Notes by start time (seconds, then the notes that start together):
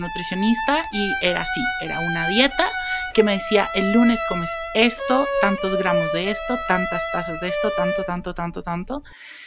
0.00 A5
0.92 G5
1.25 F#5
1.85 G5
2.50 F#5
3.14 E5
4.98 C#5
5.58 D5
6.23 E5
7.47 D5